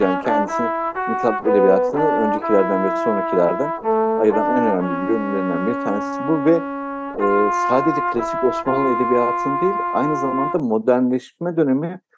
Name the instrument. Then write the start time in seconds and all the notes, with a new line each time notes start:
trombone
0.00 C#4
0.25 D4
0.47 E4
0.95 F#4
1.44 B3
1.97 D4
2.41 E4
3.82 A3
4.31 D4
4.78 C#4
7.20 F4
8.18 E4
8.66 F4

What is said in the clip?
Yani kendisini inkılap edebiyatını öncekilerden ve sonrakilerden ayıran en önemli yönlerinden bir tanesi bu ve e, sadece klasik Osmanlı edebiyatının değil aynı zamanda modernleşme dönemi